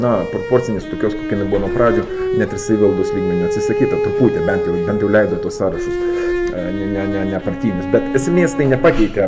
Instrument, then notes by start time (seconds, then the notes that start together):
viola
0.00 A#4
0.81 D#4
1.64 F4
2.07 F#4
2.47 G#4
5.73 F4
6.56 D#4
7.40 C#4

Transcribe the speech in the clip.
Na, proporcinės tokios, kokia nebuvo nuo pradžių, net ir savivaldos lygmenio atsisakyta, truputį, bent jau, bent jau leido tos sąrašus, e, ne, ne, ne, ne partinius. Bet esmės tai nepakeitė.